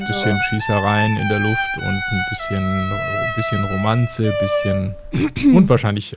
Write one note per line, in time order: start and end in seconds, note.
0.00 0.59 F#5
0.59 1.17 A5
1.17 1.78 G5
1.78 2.38 F#5
2.38 4.20 E5
4.23 4.83 D5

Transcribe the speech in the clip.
ein bisschen so. Schießereien in der Luft und ein bisschen, ein bisschen Romanze, bisschen und wahrscheinlich